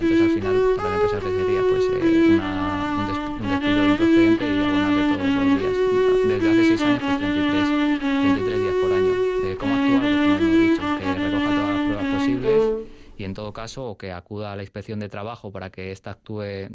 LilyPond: \new Staff \with { instrumentName = "viola" } { \time 4/4 \tempo 4 = 150 e'4 fis'4 gis'4 fis'4~ | fis'4 e'4 d'2~ | d'8 cis'8 d'4 e'4 d'4~ | d'4 cis'4 fis'2 |
e'4 d'8 cis'8 d'2 | cis'4 fis'2. | cis'4 d'4 e'4 d'8 cis'8 | d'2 cis'4 a4 | }